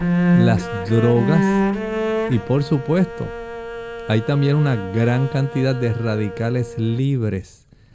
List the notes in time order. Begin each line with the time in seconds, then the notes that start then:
0.00 F3
0.59 A#3
0.89 A3
1.15 G3
1.74 A3
2.33 A#3